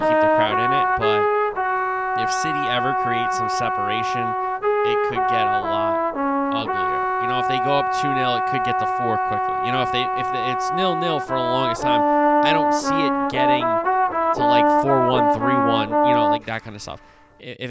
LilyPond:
\new Staff \with { instrumentName = "trombone" } { \time 4/4 \tempo 4 = 117 dis'4 fis'4 gis'4 fis'4~ | fis'1~ | fis'4 gis'4 fis'4 e'4 | cis'4 fis'2.~ |
fis'1~ | fis'2 e'4 d'4~ | d'4 cis'4 d'8 e'8 fis'8 e'8 | d'4 e'8 d'8 cis'4 d'4 | }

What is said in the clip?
keep the crowd in it. But if City ever creates some separation, it could get a lot uglier. You know, if they go up 2-0, it could get to 4 quickly. You know, if they if it's nil-nil for the longest time, I don't see it getting to like 4-1, 3-1, you know, like that kind of stuff. If